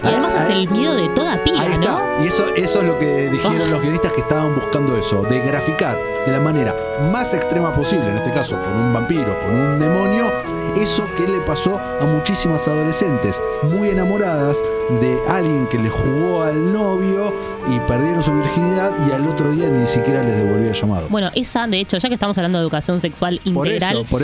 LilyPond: <<
  \new Staff \with { instrumentName = "trumpet" } { \time 4/4 \tempo 4 = 92 fis'4 cis''2 d''4 | e''2 cis''2 | dis''4 e''4 fis''2 | gis''4 fis''4 e''4 dis''4 |
cis''2 dis''2~ | dis''4 e''4 cis''2~ | cis''2. d''4 | c''8 b'8 a'8 b'8 g'2 | }
  \new Staff \with { instrumentName = "horn" } { \time 4/4 cis'4 gis'4 a'8 gis'8 fis'4 | e'8 fis'8 gis'4 a'2~ | a'4 b'4 cis''4 b'4~ | b'4 ais'4 b'8 cis''8 b'4 |
gis'4 ais'4 b'2~ | b'2 a'2~ | a'1~ | a'8 g'4 fis'8 d'2 | }
  \new Staff \with { instrumentName = "trombone" } { \time 4/4 a4 cis'4 fis'8 e'8 d'8 cis'8 | b4 e'2. | fis'4 e'2 dis'4 | e'8 dis'8 cis'4 gis'4 fis'4 |
e'4 fis'2.~ | fis'4 e'2.~ | e'2. d'4~ | d'2 ais2 | }
  \new Staff \with { instrumentName = "tuba" } { \time 4/4 fis4 f4 fis4 b8 a8 | gis8 fis8 e4 a4 gis4~ | gis8 fis8 gis4 a4 b4 | e4 fis4 gis8 ais8 b4 |
e4 fis4 b2~ | b8 a8 gis4 a2~ | a2~ a8 g8 fis4 | g4 d4 g2 | }
>>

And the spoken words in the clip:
Y Ahí- además es el miedo de toda piba, Ahí está. ¿no? Y eso, eso es lo que dijeron Ah. los guionistas que estaban buscando eso, de graficar de la manera más extrema posible, en este caso con un vampiro, con un demonio, eso que le pasó a muchísimas adolescentes muy enamoradas de alguien que le jugó al novio y perdieron su virginidad y al otro día ni siquiera les devolvía el llamado. Bueno, esa, de hecho, ya que estamos hablando de educación sexual Por integral, eso, por